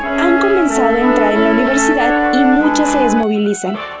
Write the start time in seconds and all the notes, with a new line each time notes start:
0.00 C#4 G#4 E5
0.67 A3 A4
1.00 B3 D4
1.31 C#4 E4
1.62 A3 C#4
1.96 D4 F#5
2.58 G#3 B4 G#5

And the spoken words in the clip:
han comenzado a entrar en la universidad y muchas se desmovilizan.